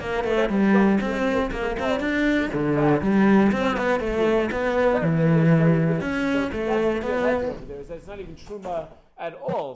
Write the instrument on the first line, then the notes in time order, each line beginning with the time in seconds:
cello
0.00 A#3
0.24 A3
0.49 G3
1.00 C4
1.51 A#3
1.79 C4
2.00 D4
2.53 D3
3.01 G3
3.52 C4
3.76 B3
4.00 A3
4.51 B3
5.01 E3
6.00 C#4
6.52 A3
7.01 B3